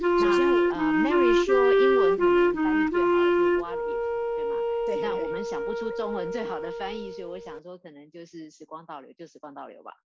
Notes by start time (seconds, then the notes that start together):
0.00 F4
0.74 D#4
1.08 F4
1.46 G4
2.17 F4
2.53 D#4
2.90 F4
3.62 A#4